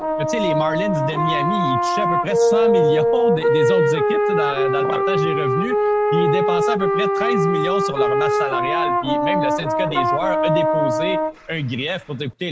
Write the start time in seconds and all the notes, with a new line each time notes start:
0.00 D#4
1.14 F4
2.26 A#3
3.41 A#4
3.96 G#4
4.55 G4
5.68 G#4
6.79 G4
7.95 G#4
8.51 F4
9.05 D4
9.62 D#4
9.94 F4
10.20 D#4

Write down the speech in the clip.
Mais tu sais, les Marlins de Miami, ils touchaient à peu près 100 millions des, autres équipes dans, dans le partage des revenus. Puis ils dépensaient à peu près 13 millions sur leur masse salariale. Puis même le syndicat des joueurs a déposé un grief pour t'écouter.